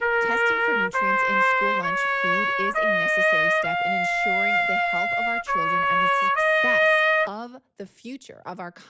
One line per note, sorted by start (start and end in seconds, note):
0.00 0.91 A#4
0.93 1.82 C5
1.82 2.73 C#5
2.74 3.63 D#5
3.63 5.45 F5
5.46 6.35 C#5
6.35 7.26 D#5